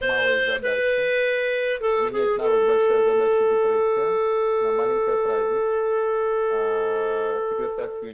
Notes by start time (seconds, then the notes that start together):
0.01 C5
0.62 B4
1.81 A4
2.11 G#4
2.39 A4